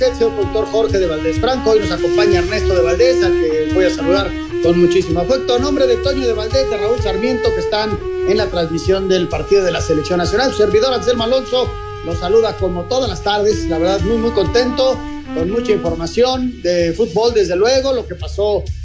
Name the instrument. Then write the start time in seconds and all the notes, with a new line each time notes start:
viola
0.02 C#4
1.00 D#4
1.53 C#4
1.75 D#4
1.96 F4
2.49 F#4
2.98 F4
3.51 D#4
3.97 C#4
4.23 D#4
4.50 F4
5.02 F#4
6.50 G#4
6.99 A4
7.75 G#4
8.00 F#4
8.51 G#4
13.50 E4
13.99 D4
15.25 C4
15.48 B3